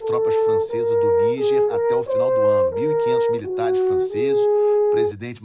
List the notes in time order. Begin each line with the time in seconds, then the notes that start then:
0.00 A4
0.69 A#4
1.37 G#4
1.70 A#4
2.06 C5
2.72 A#4
3.43 F#4
4.09 G#4